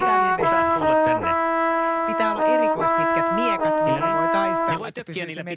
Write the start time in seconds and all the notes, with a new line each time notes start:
0.00 F#4
0.42 E4
0.81 D#4
1.21 E4
2.38 D#4
2.80 E4
3.59 D#4
3.99 E4